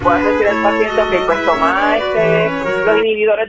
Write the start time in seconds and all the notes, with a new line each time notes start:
0.00 B3 D4 F#4 B4
0.23 G#4
0.42 A3 E4 A4 C#5
0.85 G#3 F#4 D#5
1.09 F#3
1.29 G#3 E4 B4 E5
1.51 A#3 C#4 C#5
1.75 B3 D4 D5
1.97 F#4 B4
2.17 E3 G4 C#5
2.42 C#4
2.64 F#3 F#4 A#4
2.85 E4